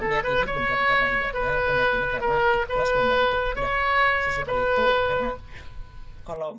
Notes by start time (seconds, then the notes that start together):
0.00 A4
0.23 B4
0.46 C#5
1.33 B4
2.20 A#4
2.68 B4
3.55 C#5
4.47 B4